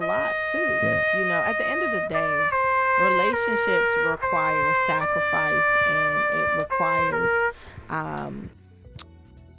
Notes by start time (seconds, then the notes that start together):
0.00 D#5
2.13 D5
2.51 C5
3.32 A#4
4.21 C5
5.00 D5
6.70 C5
7.12 A#4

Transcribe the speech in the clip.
lot too. Yeah. You know, at the end of the day, relationships require sacrifice and it requires um,